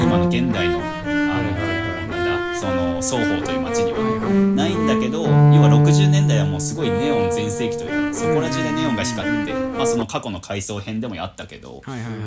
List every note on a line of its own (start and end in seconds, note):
0.00 0.52 F3
0.55 0.79 F4
0.79 1.04 D#4
1.04 1.56 D4
1.56 2.08 E4
2.11 2.62 F4
2.62 3.14 C4
3.15 3.41 D4
3.44 3.65 C4
3.65 3.92 A#3
3.96 4.22 A3
4.24 4.74 G3
4.74 5.25 A3
5.25 6.82 D3
6.82 7.87 A#3
7.88 8.14 D4
8.17 8.41 A#3
8.41 9.20 D#4
9.22 9.48 D4
9.48 9.72 C4
9.72 9.99 A#3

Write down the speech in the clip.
今の現代のあの、なんだその双方という街にはね、はいはい。ないんだけど、要は60年代はもうすごいネオン全盛期というかそこら中でネオンが光ってて、まあその過去の回想編でもあったけど、はいはいはい。